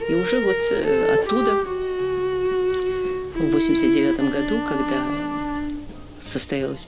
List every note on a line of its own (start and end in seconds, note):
0.00 0.83 A#4
0.83 1.25 A4
1.26 1.65 G4
1.65 3.31 F#4
3.35 4.17 E4
4.17 5.84 D4